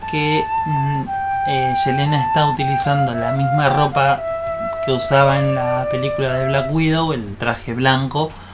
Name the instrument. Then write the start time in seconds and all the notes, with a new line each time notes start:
flute
0.00 A5
1.06 G5
2.04 A5
2.58 G5
2.83 F5
3.12 E5
3.36 F5
3.64 G5
3.91 F5
4.16 E5
5.21 D5
6.24 E5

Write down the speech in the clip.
que mm, eh, Yelena está utilizando la misma ropa que usaba en la película de Black Widow, el traje blanco